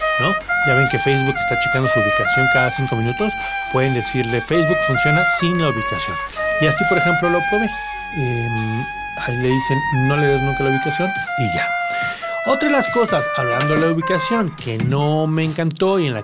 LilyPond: \new Staff \with { instrumentName = "trumpet" } { \time 4/4 \tempo 4 = 133 dis''4 f''4 g''4 f''4 | dis''4 f''4 g''2~ | g''2 dis''4 f''4 | cis''2 dis''4 f''4 |
g''4 gis''2.~ | gis''4 ais''4 gis''8 g''4.~ | g''4 f''2 e''4~ | e''4 d''2 c''4 | }